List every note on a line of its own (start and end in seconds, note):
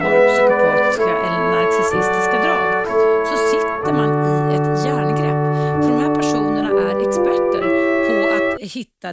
0.00 0.95 G#3
0.00 0.96 B3
0.00 0.96 B4
0.00 0.48 E5
0.49 0.97 D5
0.95 1.90 A3
0.95 1.92 E4
0.95 6.68 A4
0.95 1.90 C#5
1.90 2.88 F#3
1.90 2.84 F#4
1.90 2.85 D5
2.84 3.83 A3
2.84 3.79 E4
2.84 3.82 C#5
3.82 5.73 D3
3.82 6.69 F#4
3.82 7.60 D5
5.74 6.66 D4
6.66 7.14 G3
6.66 8.57 G4
6.66 7.60 B4
7.14 7.61 F4
7.60 8.56 E4
7.60 8.55 C#5
7.60 8.56 E5